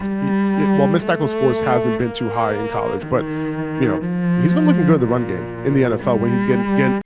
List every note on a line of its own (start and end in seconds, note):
0.00 0.99 G3
1.00 2.00 A3
2.01 3.01 A#3
3.02 4.01 D#3
4.01 4.99 F3
4.99 5.99 A#2
6.02 7.01 G3